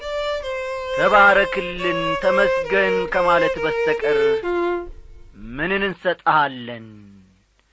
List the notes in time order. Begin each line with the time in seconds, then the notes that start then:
0.00 D5
0.42 C5
1.78 C#5
2.21 C5
2.63 A#4
3.12 C5
3.55 A#4
4.00 A4
4.42 F4